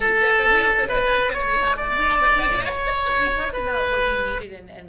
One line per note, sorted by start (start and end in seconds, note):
0.00 0.88 A4
0.88 1.32 B4
1.33 1.76 C#5
1.76 2.64 D5
2.64 3.52 C#5
3.53 4.41 B4